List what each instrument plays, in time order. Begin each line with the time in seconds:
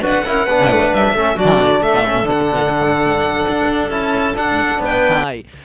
0.00 cello D4, trombone F#4, clarinet B4
0.07 violin F#5
0.25 cello C#4, trombone E4, clarinet A#4
0.45 cello B3, trombone D4, clarinet B4
0.70 cello A3
0.93 cello G3, violin E5
1.13 cello A3, trombone C#4, clarinet A4
1.35 cello F#3, trombone D4, clarinet F#4, violin D5
1.60 cello D3
1.81 cello A3, clarinet A4, violin E5
2.05 trombone C#4
2.23 cello D3, trombone D4
2.29 violin F#5
3.48 cello D4
3.90 cello C#4, trombone E4, violin A5
4.35 trombone D4, cello D4, violin F#5
4.79 cello B3, clarinet B4
4.85 violin G5